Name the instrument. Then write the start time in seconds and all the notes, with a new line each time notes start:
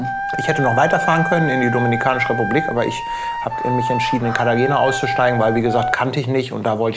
flute
0.00 G5
2.75 A#5
3.49 A5
4.22 G5
5.63 F#5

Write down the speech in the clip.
Ich hätte noch weiterfahren können in die Dominikanische Republik, aber ich habe mich entschieden, in Cartagena auszusteigen, weil, wie gesagt, kannte ich nicht und da wollte